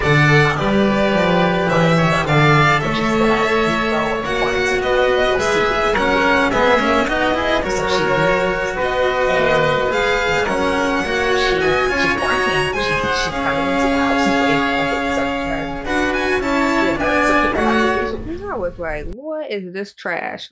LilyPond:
<<
  \new Staff \with { instrumentName = "violin" } { \time 4/4 \tempo 4 = 106 fis''4 d''2 e''4 | f''4 e''2~ e''8 fis''8~ | fis''8 dis''4 e''4 fis''4 e''8~ | e''8 dis''4 cis''2 dis''8~ |
dis''4. f''4 fis''4.~ | fis''8 gis''4 ais''4 gis''8 fis''8 f''8~ | f''1 | fis''8 gis''8 a''4 gis''4 fis''4 | }
  \new Staff \with { instrumentName = "oboe" } { \time 4/4 d''4 b'2~ b'8 cis''8 | d''4 cis''2.~ | cis''8 b'2 ais'4 gis'8~ | gis'8 fis'8 gis'8 ais'2 b'8~ |
b'2~ b'8 ais'4 cis''8~ | cis''8 dis''8 cis''4. c''4 cis''8~ | cis''1 | b'4 cis''4 d''4 cis''4 | }
  \new Staff \with { instrumentName = "cello" } { \time 4/4 a'4 g'2. | a'2.~ a'8 fis'8~ | fis'4. gis'4 cis'4 b8 | cis'8 dis'8 e'8 fis'2~ fis'8~ |
fis'4. gis'4 cis'4 fis'8~ | fis'4 f'8 fis'4 gis'4.~ | gis'1 | fis'4 e'4 d'4 fis'4 | }
  \new Staff \with { instrumentName = "double bass" } { \time 4/4 d4 g4 f4 e4 | d4 a2~ a8 ais8~ | ais8 b4 gis4 fis4 gis8 | ais8 b4 fis2 b8~ |
b8 ais4 gis4 fis4 ais8~ | ais8 b8 cis'8 dis'4 gis4 cis'8~ | cis'1 | d'4 cis'4 b4 a4 | }
>>